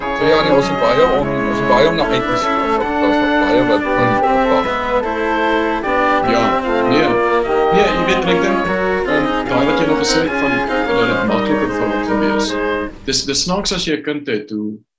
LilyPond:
<<
  \new Staff \with { instrumentName = "oboe" } { \time 4/4 \tempo 4 = 149 cis''4. dis''4. cis''4~ | cis''4~ cis''16 e''4.~ e''16 fis''4~ | fis''4. d''4 e''4.~ | e''8 c''2 d''4 e''8~ |
e''8 f''8 dis''8 d''4 dis''4.~ | dis''8 cis''2 dis''4 f''8~ | f''8 fis''4 gis''4 f''4. | dis''8 cis''8 c''4 ais'4 c''4 | }
  \new Staff \with { instrumentName = "flute" } { \time 4/4 gis'2~ gis'8 fis'8 e'4~ | e'2 a'2~ | a'4. g'4. a'8 b'8~ | b'8 a'2 g'4.~ |
g'8 f'2 g'4 gis'8 | fis'8 f'4 ais'4 gis'4.~ | gis'8 ais'4 gis'4. cis''8 c''8 | ais'4 gis'4 ais'4 gis'4 | }
  \new Staff \with { instrumentName = "cello" } { \time 4/4 e'8 dis'8 cis'4 c'4 gis4~ | gis4 cis'8 d'8 e'8 cis'8 d'4~ | d'2~ d'8 c'4 b8~ | b8 e'2 d'4 c'8~ |
c'4. ais2 c'8~ | c'8 cis'4 fis'4 f'8 dis'8 cis'8~ | cis'4 dis'8 f'4 dis'8 cis'4 | dis'1 | }
  \new Staff \with { instrumentName = "bassoon" } { \time 4/4 cis8 dis8 f8 fis8 gis4 cis4~ | cis4 a8 b8 cis'8 a8 d'4~ | d'4. b4 c'4 gis8~ | gis8 a2 b4 c'8~ |
c'8 a4 ais4 dis4 gis8~ | gis8 ais8 gis8 fis4 c'4 cis'8 | b8 ais8 c'8 cis'4 c'8 ais8 gis8 | g4 gis4 g4 gis4 | }
>>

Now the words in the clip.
So ja, nee, ons het baie om ons het baie om na uit te sien. Daar's nog daar's nog baie wat wat hmm. vir ons wag. Ja, nee. Nee, jy weet en ek dink ehm um, daai wat jy nou gesê het van dat dit makliker vir hom gewees. Dis dis snaaks as jy 'n kind het hoe